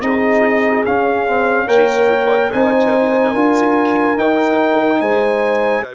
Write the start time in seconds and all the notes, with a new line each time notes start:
0.00 C4 D#4 G#4 D#5
0.85 C#4 F5
1.26 C4
1.66 A#3 A#4 C#5 G5
2.51 C4 D#4 C5 G#5
3.32 D4 F4 A#4
4.17 D#4 G5
5.00 G#3 C5 G#5